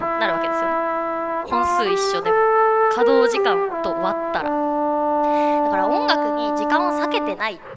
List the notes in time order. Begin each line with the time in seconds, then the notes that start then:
0.00 E4
1.51 F4
1.85 G4
2.24 A4
2.98 A#4
3.34 G4
3.70 E4
4.40 D4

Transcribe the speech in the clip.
なるわけですよね。本数一緒でも。稼働時間と割ったら。だから音楽に時間を割けてない